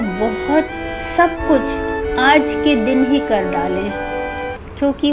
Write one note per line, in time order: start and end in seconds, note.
0.00 0.67 D#4
0.00 0.67 F#4
0.00 1.38 B4
0.00 0.68 F#5
0.67 2.02 E4
0.67 1.37 E4
0.67 1.36 G5
1.36 2.03 C#4
1.36 3.87 A4
1.36 2.04 A5
2.03 3.37 D4
2.03 4.56 D4
2.03 3.89 F#5
3.38 3.89 C#4
3.87 4.56 B3
3.87 4.54 B4
3.87 4.56 G5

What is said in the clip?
बहुत सब कुछ आज के दिन ही कर डालें। क्योंकि